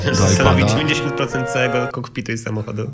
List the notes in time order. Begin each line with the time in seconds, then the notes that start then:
0.00 F3 C4 A4 C5
0.35 C#4
0.48 D#4
0.65 A#2 C#4 F4 A#4
1.29 A#3 A#4 C#5 F5
1.62 G#4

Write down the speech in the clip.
do, do iPada. 90% całego kokpitu i samochodu.